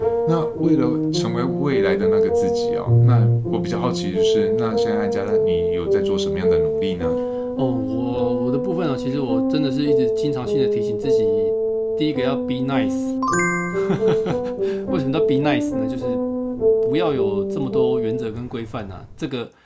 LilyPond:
\new Staff \with { instrumentName = "tuba" } { \time 4/4 \tempo 4 = 105 ais4 dis4 f4 g8 a8 | ais4 ais,4 f4~ f16 a8.~ | a16 ais4 a4 g4 a8.~ | a16 b4 c'4 b4.~ b16~ |
b16 c'4 a4 gis4 a8.~ | a4~ a16 b4 c'4 f8. | g8 a8 b8 g8 c'8 a8 d'8 c'8 | b4 a4 g4 a4 | }